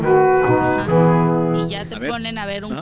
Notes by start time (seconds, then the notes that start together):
0.00 D#3 F#4 B4
0.44 B2 D#4
0.87 E3 B3 E4 G#4